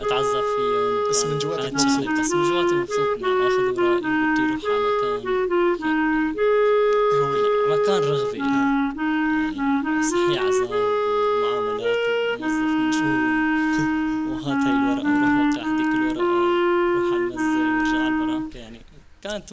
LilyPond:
\new Staff \with { instrumentName = "clarinet" } { \time 4/4 \tempo 4 = 104 gis'2. cis'8 dis'8 | f'4 gis'8 fis'4 f'8 dis'4 | gis'4 fis'8 f'8 dis'4 gis'4~ | gis'2~ gis'8 cis'4 dis'8~ |
dis'8 cis'8 dis'8 f'8 fis'8 gis'4.~ | gis'8 ais'4 dis'2~ dis'8~ | dis'4 cis'4 d'4 dis'4 | f'2 dis'2 | }